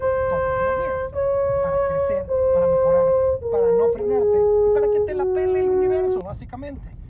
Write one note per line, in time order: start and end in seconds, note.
0.00 1.12 C5
1.12 2.25 C#5
2.27 3.41 C5
3.41 3.96 A#4
3.96 5.08 G#4
5.08 6.21 F#4